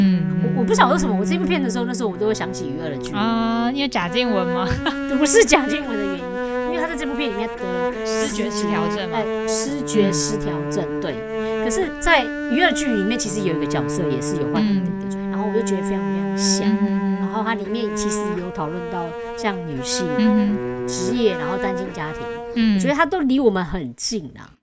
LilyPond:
\new Staff \with { instrumentName = "cello" } { \time 4/4 \tempo 4 = 85 fis2. b,4~ | b,4.~ b,16 b4 cis'4 d'16~ | d'16 cis'8 b4 ais4 b8 a8 gis16~ | gis8. a4 d2 a16~ |
a8. d'2 d4~ d16~ | d8. g2.~ g16~ | g4 gis4 ais2 | b4 b,4 b4 ais4 | }